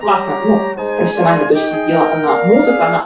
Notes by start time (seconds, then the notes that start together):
0.00 G3 G4 C#5 A#5
0.76 G#3 D#4 C5 G#5
1.14 F4 D5
1.51 D#4 G4 D#5 G5
1.71 G#4
1.91 A#4
2.24 A#3 D5 F5
2.65 G#4